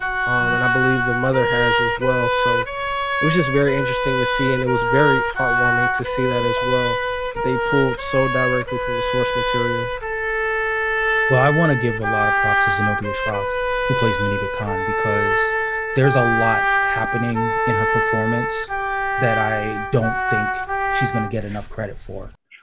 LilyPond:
\new Staff \with { instrumentName = "oboe" } { \time 4/4 \tempo 4 = 90 fis'2 ais'4 b'4 | cis''4. b'4. ais'4 | fis'4 b'2 ais'4 | cis''4 b'2 a'4~ |
a'2 g'4. c''8 | b'2 a'2 | g'2 a'2 | g'2 fis'4 g'4 | }